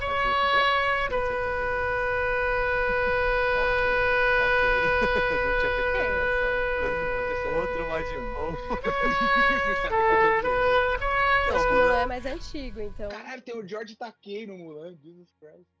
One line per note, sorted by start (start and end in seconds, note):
0.00 1.10 C#5
1.10 8.81 B4
8.82 9.90 C#5
9.90 10.43 A4
10.43 10.98 B4
11.00 11.53 C#5
11.53 12.08 B4